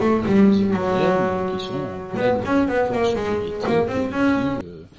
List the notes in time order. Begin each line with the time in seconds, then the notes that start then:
0.00 A3
0.26 G3
0.73 F#3
2.16 B3
2.45 C#4
2.68 B3
2.92 A#3
3.15 G#3
3.67 A#3
3.87 C4
4.11 C#4